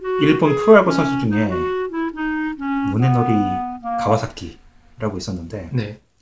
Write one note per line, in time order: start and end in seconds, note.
0.00 0.42 F#4
0.42 0.84 G#4
0.84 1.26 C#4
1.27 1.48 D#4
1.48 1.89 F#4
1.89 2.10 E4
2.13 2.55 D#4
2.56 2.97 C#4
2.97 3.80 B3
3.80 4.23 A#3